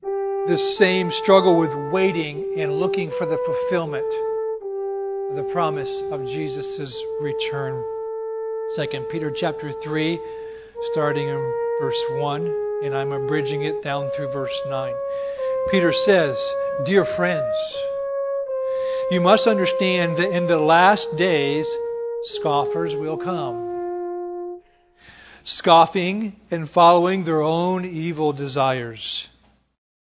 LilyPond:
\new Staff \with { instrumentName = "horn" } { \time 4/4 \tempo 4 = 78 g'4 a'2 g'4 | b'4 a'4 g'2~ | g'4 a'2.~ | a'2 ais'2 |
gis'2 cis''2 | c''4 cis''4 dis''4 cis''4 | c''2. ais'4~ | ais'4 gis'4 f'2 | }